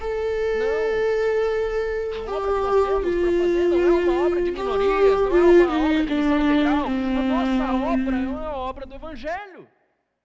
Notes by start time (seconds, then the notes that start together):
0.00 A4
2.27 G4
3.03 F4
4.56 G4
5.31 F4
5.68 D#4
6.08 D4
6.85 C4